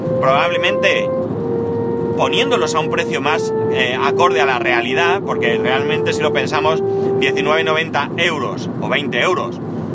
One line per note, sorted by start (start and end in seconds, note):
0.00 1.30 C5
1.31 3.23 A#4
3.23 3.88 A4
3.89 4.54 G4
4.54 4.87 F4
4.87 5.20 G4
5.21 6.51 A4
6.51 7.81 G4